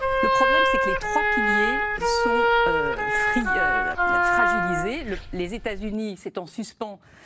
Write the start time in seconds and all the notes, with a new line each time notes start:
0.00 C5
1.01 G#4
2.00 A#4
2.96 G#4
3.44 F#4
3.96 F4